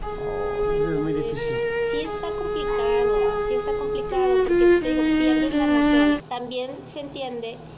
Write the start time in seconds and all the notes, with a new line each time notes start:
0.02 G#4
1.36 A#4
2.05 G#4
4.11 F#4
4.48 F4
4.81 D#4
5.50 D4